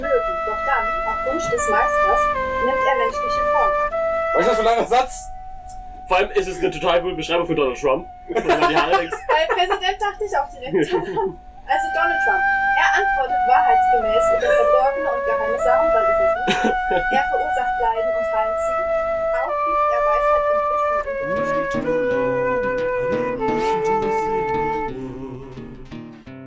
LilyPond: \new Staff \with { instrumentName = "flute" } { \time 4/4 \tempo 4 = 77 e''2 d''4 c''4 | d''4 e''4 fis''2~ | fis''1~ | fis''2. g''4~ |
g''4 fis''4 e''8 d''8 cis''4 | e''4 fis''2 e''4~ | e''4 d''2 cis''4 | b'2 a'2 | }